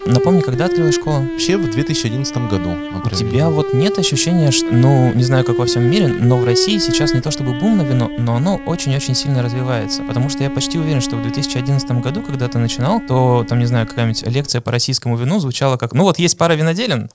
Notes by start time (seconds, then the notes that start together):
0.00 G4
0.53 F4
1.03 E4
2.07 D4
3.12 G4
4.12 E4
5.18 F4
6.22 F#4
6.70 E4
7.23 D4
8.30 C#4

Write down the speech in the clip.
Напомни, когда открылась школа? Вообще в 2011 году мы У провели. тебя вот нет ощущения, что, ну, не знаю, как во всем мире, но в России сейчас не то чтобы бум на вино, но оно очень-очень сильно развивается. Потому что я почти уверен, что в 2011 году, когда ты начинал, то там, не знаю, какая-нибудь лекция по российскому вину звучала как, ну вот есть пара виноделин.